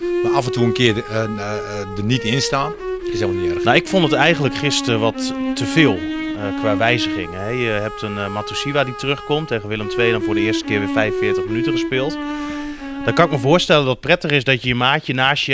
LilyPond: \new Staff \with { instrumentName = "viola" } { \time 4/4 \tempo 4 = 141 f'4 fis'4 gis'2~ | gis'4 ais'4 gis'8 fis'8 f'4~ | f'4 dis'4 cis'2 | c'4 cis'4 dis'4 cis'4 |
dis'4 gis'2.~ | gis'2. fis'4 | e'4 cis'4 fis'4 e'4 | d'2 cis'2 | }